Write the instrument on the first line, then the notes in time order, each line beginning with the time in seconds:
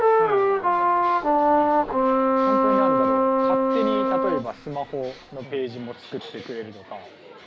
trombone
0.00 A4
0.28 G4
0.62 F4
1.23 D4
1.91 C4